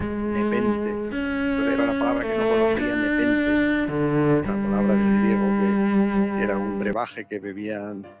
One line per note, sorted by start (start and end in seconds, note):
0.00 1.11 G#3
1.11 2.21 C#4
2.21 2.77 A3
2.79 3.87 D4
3.87 4.43 D3
4.45 6.93 G3